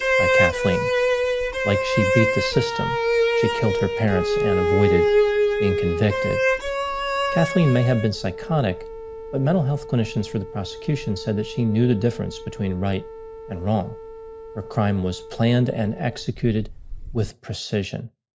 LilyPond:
\new Staff \with { instrumentName = "violin" } { \time 4/4 \tempo 4 = 118 c''4 b'2 c''4~ | c''4 ais'2. | gis'1 | c''4 cis''2. |
a'1~ | a'1~ | a'1~ | a'1 | }